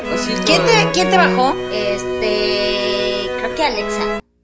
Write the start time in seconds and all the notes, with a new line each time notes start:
0.00 G#3 B3 B4 E5
0.25 F#3 D#5
0.47 E3 G#4 C#5
0.93 F#3 F#4 A#4
1.41 B2 B4 D#5
3.27 B3
3.52 A#3
3.73 G#3 G#4 E5